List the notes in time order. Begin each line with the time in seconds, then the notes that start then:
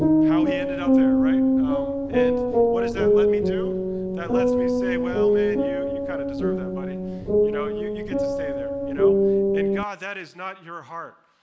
0.00 D#4
0.42 C#4
0.84 C4
1.68 C#4
2.13 B3
2.52 A#3
2.98 G#3
3.41 F#3
4.29 B3
5.14 G#3
5.54 C#4
6.40 F#3
7.28 G#3
8.10 C#4
8.97 G3